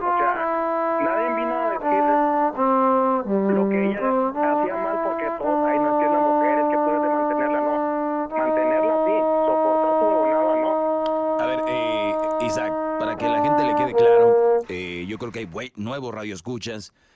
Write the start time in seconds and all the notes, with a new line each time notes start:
0.00 F4
0.35 E4
1.80 D4
2.56 C4
3.25 G3
3.97 C4
4.33 D4
4.69 E4
5.42 D4
8.29 D#4
13.19 D4
13.91 A#3